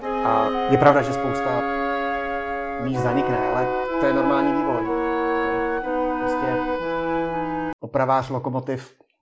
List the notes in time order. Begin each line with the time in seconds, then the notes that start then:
0.00 C4 G#4 D#5 G#5
0.51 F#5
0.93 C#4 C#5 F5
2.89 D#4 F#4 B4 F#5
3.86 E4 G#5
4.83 A#3 C#5 F#5
5.81 B3 D#4 B4
6.78 E3 E4 G#5
7.29 D#4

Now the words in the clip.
A je pravda, že spousta míst zanikne, ale to je normální vývoj. Okay. Prostě opravář lokomotiv